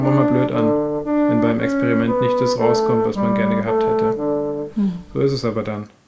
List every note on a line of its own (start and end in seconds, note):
0.00 0.50 D4
0.50 1.02 D3
1.03 1.56 D4
1.57 2.06 C#4
2.06 2.57 B3
2.57 3.09 A3
3.14 3.64 G3
3.64 4.15 A3
4.15 4.67 D3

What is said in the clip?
manchmal blöd an, wenn beim Experiment nicht das rauskommt, was man gerne gehabt hätte. Hm. So ist es aber dann.